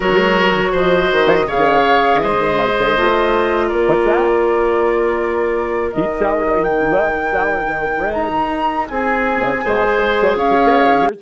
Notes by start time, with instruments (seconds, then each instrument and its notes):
0.00 bassoon F#3, clarinet F#4, oboe A#4, flute C#5
0.72 bassoon F3, oboe C5, flute D#5
1.11 bassoon D#3
1.47 bassoon C#3, clarinet G#4, oboe C#5, flute F5
2.20 bassoon G#3, oboe C5, flute D#5
2.96 bassoon A3, clarinet F4
3.67 bassoon A#3, oboe A#4, flute D5
5.92 bassoon D#3, clarinet D#4, flute D#5
6.63 flute G5
8.12 bassoon D#4, flute A#5
8.88 bassoon C4, oboe G#4, flute G#5
9.62 bassoon G#3, clarinet G#4, oboe C5
10.35 bassoon C#4, oboe C#5, flute F5